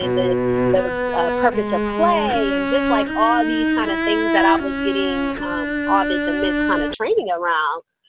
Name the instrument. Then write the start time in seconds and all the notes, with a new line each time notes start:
cello
0.01 B2
0.76 B3
1.52 G#3
2.33 C#4
3.06 D#4
3.85 E4
4.59 C#4
5.37 D4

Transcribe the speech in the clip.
and the the uh, purpose of play and just like all these kind of things that I was getting um, all this immense kind of training around.